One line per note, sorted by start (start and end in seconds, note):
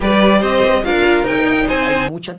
0.00 0.42 G3
0.00 0.84 G4
0.00 0.39 B4
0.00 0.42 D5
0.39 0.84 C4
0.39 0.81 C5
0.39 0.84 D#5
0.84 1.23 D4
0.84 1.25 F4
0.84 1.66 A#4
0.84 1.26 F5
1.23 1.65 D#4
1.23 2.09 D#4
1.23 1.68 G5
1.66 2.09 C4
1.66 2.08 C5
1.66 2.09 G#5